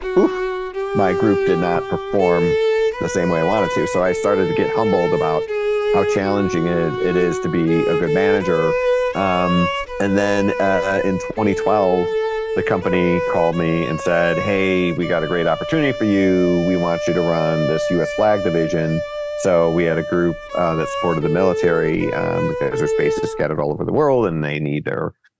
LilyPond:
\new Staff \with { instrumentName = "violin" } { \time 4/4 \tempo 4 = 82 fis'4 g'2 a'4 | b'4. a'2 gis'8~ | gis'8 fis'2 gis'8 a'8 b'8~ | b'8 cis''4 b'2 a'8~ |
a'4. b'4 cis''4.~ | cis''8 d''2.~ d''8~ | d''1 | cis''4 a'4 b'4 a'4 | }